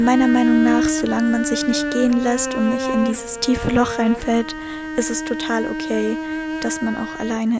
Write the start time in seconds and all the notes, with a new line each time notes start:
0.00 D#4
1.05 D4
2.10 C4
3.14 A#3
4.20 D#4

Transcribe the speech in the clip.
meiner Meinung nach, solange man sich nicht gehen lässt und nicht in dieses tiefe Loch reinfällt, ist es total okay, dass man auch alleine